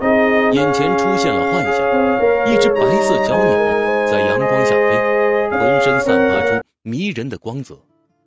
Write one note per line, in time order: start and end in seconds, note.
0.00 0.55 C4
0.00 0.55 D#4
0.00 1.66 G#4
0.00 0.55 D#5
0.55 1.91 C#4
0.55 1.64 C#4
0.55 2.74 F5
1.64 2.19 G#4
1.64 3.30 C#5
1.91 2.19 C4
2.19 2.47 A#3
2.19 2.74 A#4
2.50 2.76 G#3
2.74 3.30 G3
2.74 4.38 D#4
2.74 3.29 A#5
3.30 5.50 G#3
3.30 3.57 C5
3.30 4.40 G#5
3.57 3.84 A#4
3.84 5.49 C5
4.38 6.03 G#4
4.38 5.50 D#5
5.50 6.04 C#4
5.50 6.61 C#5
5.50 6.06 F5
6.04 6.32 C4
6.04 6.60 A#4
6.04 6.61 F#5
6.34 6.61 A#3